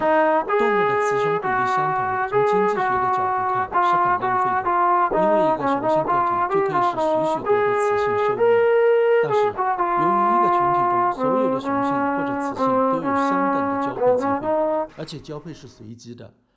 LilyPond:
\new Staff \with { instrumentName = "trombone" } { \time 4/4 \tempo 4 = 129 dis'4 gis'2 fis'4~ | fis'4 gis'4 fis'2 | f'4 fis'4 f'4 dis'4 | cis'8 dis'8 f'4 g'8 f'8 dis'4 |
gis'2 ais'2 | gis'8 fis'8 f'2. | c'4 cis'2 c'4 | cis'2 b8 cis'8 dis'4 | }